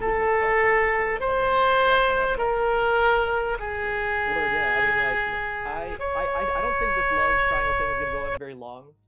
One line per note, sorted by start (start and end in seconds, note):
0.00 1.19 A4
1.19 2.37 C5
2.37 3.57 A#4
3.59 5.99 G#4
5.99 8.37 C#5